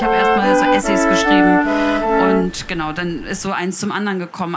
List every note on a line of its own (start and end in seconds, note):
0.00 0.39 A3
0.00 0.41 A4
0.00 0.41 C5
0.00 0.40 F#5
0.39 0.79 B3
0.39 0.81 D4
0.39 0.83 B4
0.39 0.81 G5
0.82 1.23 C#4
0.82 1.23 E4
0.82 1.65 A4
0.82 1.23 E5
1.23 1.64 D4
1.23 2.06 D4
1.23 1.63 F#5
1.64 2.02 G#3
1.64 2.00 B4
1.64 2.45 E5
2.00 2.43 A3
2.00 2.41 A4
2.06 2.47 C#4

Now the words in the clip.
Ich habe erst mal so Essays geschrieben. Und genau, dann ist so eins zum anderen gekommen.